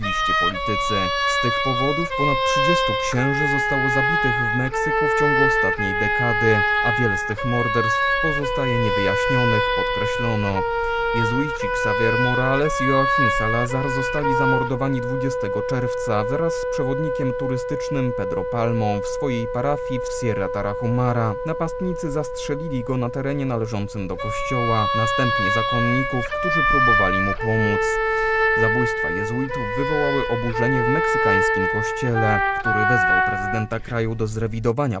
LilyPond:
\new Staff \with { instrumentName = "oboe" } { \time 4/4 \tempo 4 = 57 dis''8 cis''4. c''4 gis'4~ | gis'8 a'4 gis'4. cis''4 | b'2 ais'4 b'4 | cis''4 b'8 ais'8 b'2~ |
b'1~ | b'2. cis''4~ | cis''4 d''4 a'2 | b'4 a'4. g'8 fis'4 | }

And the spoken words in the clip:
liście politycy. Z tych powodów ponad 30 księży zostało zabitych w Meksyku w ciągu ostatniej dekady, a wiele z tych morderstw pozostaje niewyjaśnionych, podkreślono. Jezuici Xavier Morales i Joachim Salazar zostali zamordowani 20 czerwca wraz z przewodnikiem turystycznym Pedro Palmą w swojej parafii w Sierra Tarahumara. Napastnicy zastrzelili go na terenie należącym do kościoła, następnie zakonników, którzy próbowali mu pomóc. Zabójstwa jezuitów wywołały oburzenie w meksykańskim kościele, który wezwał prezydenta kraju do zrewidowania